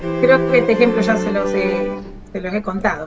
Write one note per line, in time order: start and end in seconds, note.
0.00 0.69 E3
0.00 0.69 E4
0.00 0.67 G4
0.00 1.33 C5
0.69 1.36 F#3
0.69 2.03 D4
0.69 1.35 A4
1.33 2.03 G3
1.33 2.03 G4
1.33 2.01 B4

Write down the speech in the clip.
creo que este ejemplo ya se los he, los he contado.